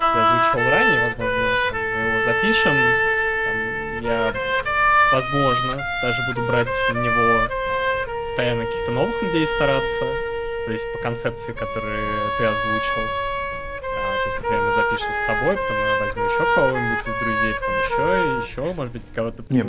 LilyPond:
\new Staff \with { instrumentName = "oboe" } { \time 4/4 \tempo 4 = 104 e'4 a'4 b'4 a'4~ | a'2. ais'8 c''8 | d''4 dis''4 f''4 ais'8 c''8 | d''4 c''4 ais'2~ |
ais'1 | cis''1 | c''4 ais'4 gis'4 c''4 | ais'4 gis'8 cis''4 c''8 ais'4 | }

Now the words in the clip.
тебя озвучивал ранее. Возможно, там, мы его запишем. Там я, возможно, даже буду брать на него постоянно каких-то новых людей стараться. То есть по концепции, которые ты озвучил. А, то есть, например, мы запишем с тобой, потом я возьму еще кого-нибудь из друзей, потом еще и еще, может быть, кого-то приглашу.